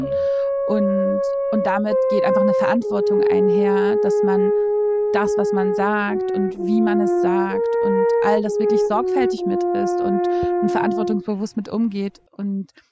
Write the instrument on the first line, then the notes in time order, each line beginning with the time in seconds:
horn
0.00 C#5
1.87 C5
2.81 G#4
6.07 F#4
6.58 F4
7.49 A#4
8.44 G#4
8.92 F#4
9.37 F4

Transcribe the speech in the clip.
Mhm. Und, und damit geht einfach eine Verantwortung einher, dass man das, was man sagt und wie man es sagt und all das wirklich sorgfältig mit ist und, und verantwortungsbewusst mit umgeht. Und